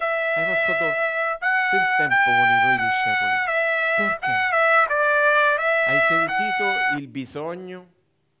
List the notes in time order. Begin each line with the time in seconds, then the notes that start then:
0.00 E5
1.41 F#5
2.10 G5
2.78 F#5
3.47 E5
4.21 F#5
4.52 E5
4.89 D5
5.58 E5
6.28 F#5